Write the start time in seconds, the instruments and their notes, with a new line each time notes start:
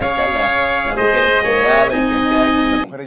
0.00 tuba C#4, cello G#4, oboe C#5, trumpet F5
0.94 tuba G#3, oboe C5, trumpet D#5
1.43 tuba A#3, oboe C#5
1.89 tuba C4, cello D#4, oboe D#5, trumpet G#5